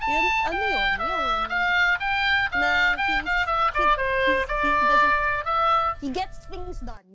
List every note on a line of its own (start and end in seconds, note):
0.00 0.50 A5
0.51 0.98 G5
0.98 1.48 E5
1.49 1.98 F5
2.00 2.49 G5
2.51 2.97 F5
2.97 3.22 G5
3.25 3.46 F5
3.46 3.71 E5
3.73 3.97 D5
3.97 4.46 C5
4.48 5.45 D5
5.45 5.94 E5